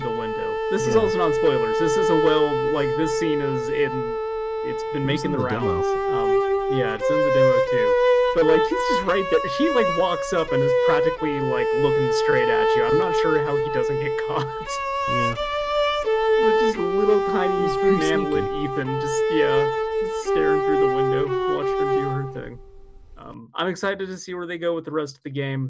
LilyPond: \new Staff \with { instrumentName = "violin" } { \time 4/4 \tempo 4 = 86 a'1~ | a'1 | g'2 c''4 b'4 | a'8 b'8 cis''2 b'4 |
a'1~ | a'4 cis''4 d''4 a'4 | g'2. a'4~ | a'4 g'4. fis'8 g'4 | }